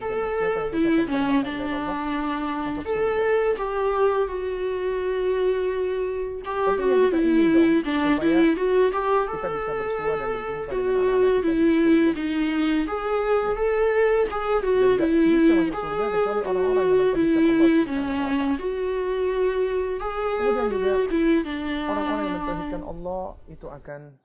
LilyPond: \new Staff \with { instrumentName = "viola" } { \time 4/4 \tempo 4 = 84 a'4 e'8 cis'8 d'2 | a'4 g'4 fis'2~ | fis'4 g'8 fis'8 e'4 d'8 e'8 | fis'8 g'8 a'2 fis'4 |
e'4 dis'4 gis'4 a'4 | gis'8 fis'8 e'4 gis'4 fis'4 | e'4 cis'4 fis'2 | gis'4 fis'8 e'8 d'2 | }